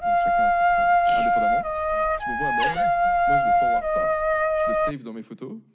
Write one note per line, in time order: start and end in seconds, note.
0.00 1.63 F5
1.63 2.17 D#5
2.19 2.73 G#5
2.75 3.81 F5
3.81 4.90 D#5